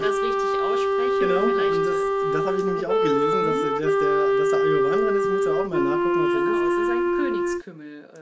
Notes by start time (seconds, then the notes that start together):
0.00 G4
2.86 A4
3.83 G4
5.70 F4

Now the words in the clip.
das richtig ausspreche. Genau, Vielleicht, und das, äh, das habe ich nämlich auch gelesen, dass, mhm. dass, der, dass da Ayovan drin ist. Ich muss ja auch mal nachgucken, was genau, das ist. Genau, es ist ein Königskümmel.